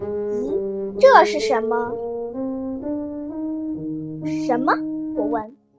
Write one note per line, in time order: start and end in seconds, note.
0.00 0.46 G#3
0.47 0.94 G3
0.96 1.38 G#3
1.38 1.85 A3
1.86 2.33 A#3
2.33 2.80 C4
2.82 3.29 D4
3.29 3.75 D#4
3.75 4.21 D#3
4.21 5.15 D#4
5.15 5.38 D4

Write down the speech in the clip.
咦，这是什么？什么？我问。